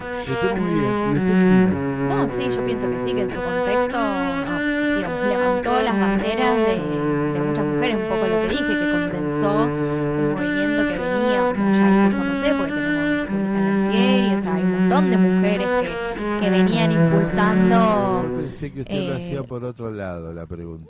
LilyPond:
\new Staff \with { instrumentName = "cello" } { \time 4/4 \tempo 4 = 104 b8 ais8 gis4 fis4 cis4 | b,4.~ b,16 b4 cis'4 d'16~ | d'8. b4 a8 g8 a4 d16~ | d4.~ d16 a4 d'4 d16~ |
d2 d'4 b4 | g4 cis'4 d'4 g4~ | g4 fis2 b8 ais8 | gis8 fis8 e4 fis4 b,4 | }